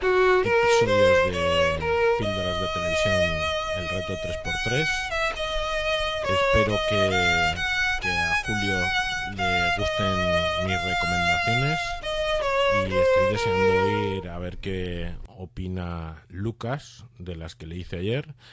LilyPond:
\new Staff \with { instrumentName = "violin" } { \time 4/4 \tempo 4 = 135 fis'4 ais'4 c''4 cis''4 | ais'4 dis''2.~ | dis''2 fis''4. e''8 | dis''2 cis''4 dis''4 |
f''4 fis''4 gis''4 fis''4~ | fis''4 f''4 dis''2 | f''2. dis''4 | cis''4 c''4 ais'2 | }